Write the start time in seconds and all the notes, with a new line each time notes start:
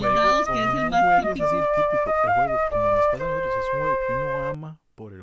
0.01 D5
0.45 D#5
0.91 F5
1.22 D#5
1.38 D5
2.06 D#5
2.27 F5
2.47 D#5
2.70 D5
3.18 C5